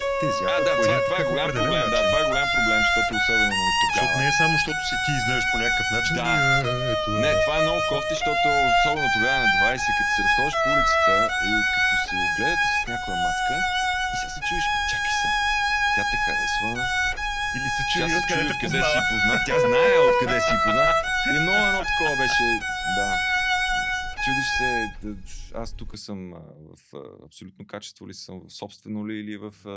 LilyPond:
\new Staff \with { instrumentName = "violin" } { \time 4/4 \tempo 4 = 77 cis''2 dis''4 f''4 | fis''8 ais''8 gis''4 fis''2 | f''8 dis''2 f''4 g''8~ | g''8 gis''4 e''4 fis''4 gis''8~ |
gis''8 fis''2 gis''4.~ | gis''4. fis''8 gis''2 | fis''4 b'4 e''4 fis''4 | gis''4 fis''2 gis''4 | }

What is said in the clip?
те зяпат А, да, това, това е голям проблем. начин. Да, това е голям проблем, защото особено нали, тогава. Защото не е само, защото си ти изглеждаш по някакъв начин. Да. И, е, ето, е. Не, това е много кофти, защото особено тогава на 20, като се разходиш по улицата и като се огледате с някоя мацка и сега се чуеш, ма чакай сега. Тя те харесва. Или се Тя чуди се откъде чуди те откъде си познава. позна. Тя знае откъде си позна. И много едно такова беше. Да. Чудиш се, аз тук съм в абсолютно качество ли съм, в собствено ли или в,